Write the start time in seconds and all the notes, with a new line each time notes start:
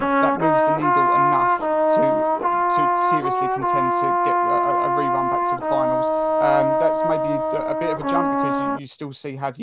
0.00 C#4
0.40 D#4
0.80 F4
1.60 D#4
2.42 F4
3.21 F#4
3.61 F4
5.60 D#4
8.03 C#4